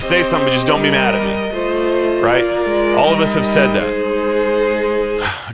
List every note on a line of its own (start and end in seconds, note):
0.00 0.74 C4
0.00 1.53 G4
0.00 0.77 C5
0.00 2.28 D#5
0.74 1.50 G3
0.74 1.52 A#4
1.51 2.27 A3
1.51 3.03 F4
1.51 2.28 C5
2.28 2.65 A#3
2.28 3.80 A#4
2.28 3.04 D5
2.65 3.03 G#3
3.03 3.80 G3
3.03 5.28 D#4
3.03 3.78 D#5
3.78 5.28 G#3
3.78 5.28 G#4
3.78 5.28 C5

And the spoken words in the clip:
say something, but just don't be mad at me, right? All of us have said that. I